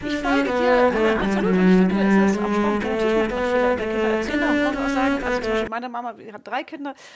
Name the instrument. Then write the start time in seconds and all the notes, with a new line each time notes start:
cello
0.01 D4
0.24 C#4
0.46 B3
0.93 A3
1.21 G3
1.42 F#3
1.91 G3
2.34 G#3
2.83 A3
3.29 B3
3.79 A3
4.27 D4
4.73 C#4
5.21 B3
5.42 A3